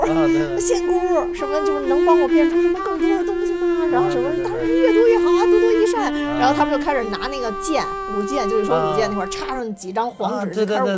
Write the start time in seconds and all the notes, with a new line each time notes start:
0.03 E4
0.47 F4
1.37 G4
1.83 F4
2.28 E4
2.53 F4
2.76 G4
2.99 E4
3.20 F4
4.60 E4
5.05 F4
5.73 E4
5.83 F4
5.94 D4
6.88 G4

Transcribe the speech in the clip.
啊，对对， 仙姑什么就是能帮我变出什么更多的东西吗？然后什么当然是越多越好啊，多多益善。啊。然后他不就开始拿那个剑舞剑，就一说舞剑啊那块儿插上几张黄纸就开始舞剑。